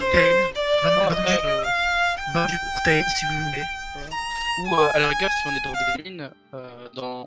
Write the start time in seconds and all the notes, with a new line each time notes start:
0.00 C5
0.55 D5
1.13 D#5
1.64 F5
2.16 G5
4.11 A#5
4.64 G#5
5.73 F5